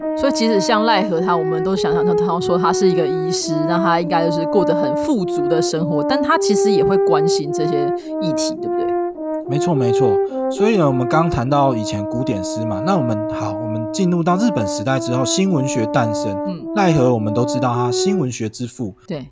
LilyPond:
\new Staff \with { instrumentName = "horn" } { \time 4/4 \tempo 4 = 105 dis'2 fis'4 gis'4 | fis'2 e'4 d'4~ | d'4 f'4 d'4 g'4~ | g'4 f'4 dis'4 f'4 |
dis'8 f'8 g'4 c'8 g'16 f'4~ f'16 | dis'1~ | dis'4 d'4 e'4 d'4~ | d'4 e'4 d'4 fis'4 | }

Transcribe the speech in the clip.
所以，其实像赖和他，我们都想象他，他说他是一个医师，那他应该就是过得很富足的生活，但他其实也会关心这些议题，对不对？没错，没错。所以呢，我们刚谈到以前古典诗嘛，那我们好，我们进入到日本时代之后，新文学诞生。嗯，奈何我们都知道他新文学之父。对。